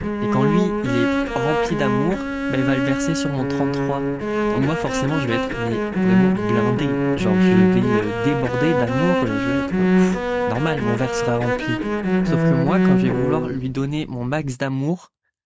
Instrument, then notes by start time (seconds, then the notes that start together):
cello
0.02 G#3
0.85 C#4
1.27 A#3
1.69 G#3
2.13 C#4
3.38 C#3
4.19 G#3
4.65 A#3
4.87 C4
5.09 C#4
5.28 C4
5.52 A#3
5.71 G#3
5.95 F#3
6.36 G#3
6.77 C#3
7.19 F#3
7.82 G#3
8.03 A#3
8.47 B3
8.88 C4
9.27 C#4
9.71 F#3
10.13 B3
10.56 A#3
10.79 G#3
10.98 A#3
11.44 B3
11.59 D#4
11.83 G#3
12.04 F#3
12.26 E3
12.65 F#3
13.12 B2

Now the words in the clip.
Et quand lui il est rempli d'amour, ben il va le verser sur mon 33. Donc moi forcément je vais être mais vraiment blindé, genre je vais euh, déborder d'amour, je vais être normal, mon verre sera rempli. Sauf que moi, quand je vais vouloir lui donner mon max d'amour,